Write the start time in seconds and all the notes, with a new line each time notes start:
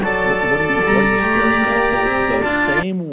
0.00 F#3 A4 D5 A5
0.83 G3 A#5
1.19 A3 G4
1.64 A#3
2.03 C4
2.42 D4 F4 A5